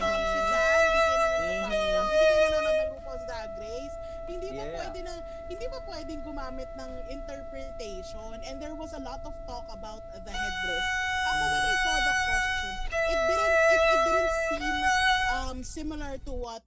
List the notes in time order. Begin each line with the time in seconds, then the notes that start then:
0.00 E5
1.69 D#5
2.95 E5
10.33 F#5
12.91 E5
14.59 F#5